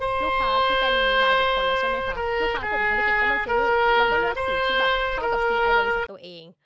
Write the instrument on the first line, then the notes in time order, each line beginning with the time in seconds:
oboe
0.00 C5
2.15 A#4
2.61 G#4
3.47 A#4
4.35 C5
5.21 A#4